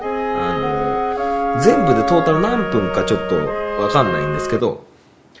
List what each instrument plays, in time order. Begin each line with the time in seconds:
0.00 bassoon C4, clarinet G#4, oboe D#5, flute G#5
0.60 flute F#5
1.15 bassoon C#4, oboe C#5, flute F5
2.31 bassoon F#3, clarinet A#4, flute D#5
3.45 bassoon G#3, clarinet G#4, oboe C5
4.02 clarinet F#4